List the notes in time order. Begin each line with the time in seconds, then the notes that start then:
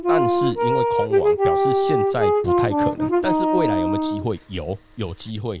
0.00 F4
0.55 A#4
1.09 G4
1.21 G#4
1.34 G4
2.16 G#4
2.43 F4
2.68 D4
2.97 D#4
3.08 F4
3.21 D#4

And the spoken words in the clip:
但是因为空网表示现在不太可能，但是未来有没有机会？有，有机会。